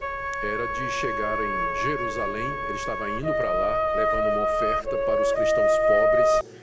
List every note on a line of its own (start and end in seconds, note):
0.00 3.21 C#5
3.22 4.83 D#5
4.84 5.35 C#5
5.35 6.41 D#5